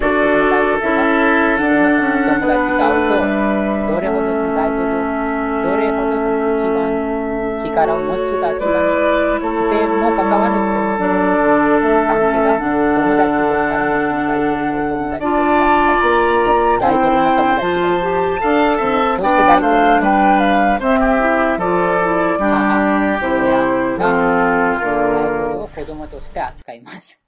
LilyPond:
<<
  \new Staff \with { instrumentName = "flute" } { \time 4/4 \tempo 4 = 75 d''4 e''4 fis''2 | e''1~ | e''4.~ e''16 cis''4 d''4 cis''16~ | cis''4.~ cis''16 d''4 e''4 fis''16~ |
fis''2. a''4 | ais''4 g''4 a''2 | g''8 f''8 g''8 f''8 e''4 d''4~ | d''4 c''4 a'4 ais'4 | }
  \new Staff \with { instrumentName = "oboe" } { \time 4/4 a'2. b'4~ | b'4 a'2.~ | a'2~ a'8. b'4 a'16~ | a'1~ |
a'2. d''4~ | d''4 c''2 f''8 e''8 | d''8 c''8 b'4 c''16 g'8. a'4 | g'2 f'2 | }
  \new Staff \with { instrumentName = "clarinet" } { \time 4/4 fis'4 e'4 d'2~ | d'4 cis'2.~ | cis'4.~ cis'16 fis'4 e'4~ e'16~ | e'4.~ e'16 d'4. cis'8 d'16~ |
d'2. f'4~ | f'4 e'4 f'8 g'8 a'4 | d'2 c'8 e'8 f'8 e'8 | d'4 e'4 c'4 ais4 | }
  \new Staff \with { instrumentName = "bassoon" } { \time 4/4 d'4 cis'4 d'8 cis'8 b8 a8 | g4 a2.~ | a2~ a8. gis4 a16~ | a8. g4 fis8 d8 a4 d16~ |
d2. d'4 | ais4 c'4 f4 d'8 c'8 | b8 a8 g4 c'4 f4 | g4 c4 f4 d4 | }
>>